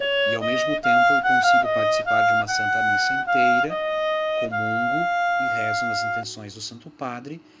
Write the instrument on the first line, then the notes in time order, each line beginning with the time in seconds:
clarinet
0.00 C#5
0.40 D#5
0.83 F5
1.22 F#5
1.43 F5
1.63 D#5
2.04 F5
2.46 F#5
3.26 F5
3.68 D#5
4.50 F5